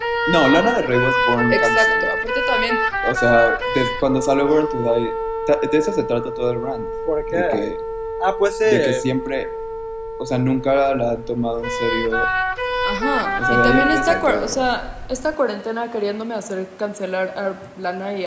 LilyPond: \new Staff \with { instrumentName = "oboe" } { \time 4/4 \tempo 4 = 134 ais'2 b'4 a'4~ | a'4 b'4 a'8 g'8 fis'4 | b'4 a'2.~ | a'1~ |
a'1~ | a'1~ | a'2 b'4 fis'4 | b'4 a'8 g'8 fis'2 | }